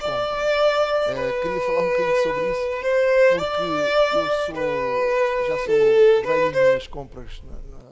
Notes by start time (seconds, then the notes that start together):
0.00 D5
1.16 B4
2.82 C5
3.38 D5
4.55 B4
5.67 A4
6.24 B4
6.52 C5